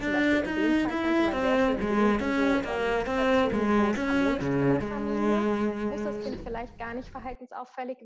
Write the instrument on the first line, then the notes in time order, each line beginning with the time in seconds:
cello
0.00 D4
0.45 D#4
0.89 E4
1.32 C4
1.80 G#3
2.19 C#4
2.64 A#3
3.06 C4
3.52 G#3
3.96 C#4
4.40 C#3
4.79 G#3